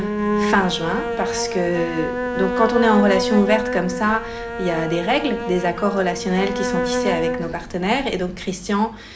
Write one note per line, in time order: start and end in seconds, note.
0.00 0.58 G#3
0.60 1.73 A#3
1.73 4.04 B3
4.05 6.36 A#3
6.36 7.51 B3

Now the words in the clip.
fin juin parce que donc quand on est en relation ouverte comme ça, il y a des règles, des accords relationnels qui sont tissés avec nos partenaires et donc Christian,